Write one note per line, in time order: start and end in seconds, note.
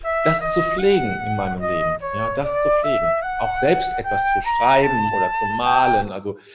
0.03 0.40 E5
0.40 0.77 D#5
0.77 1.58 F#5
1.59 1.99 D#5
2.00 2.40 C#5
2.43 2.83 D5
2.83 3.21 E5
3.21 4.02 F#5
4.03 4.43 G5
4.44 4.81 A#5
4.81 5.62 A5
5.64 6.04 G5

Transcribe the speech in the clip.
das zu pflegen in meinem Leben, ja, das zu pflegen. Auch selbst etwas zu schreiben oder zu malen, also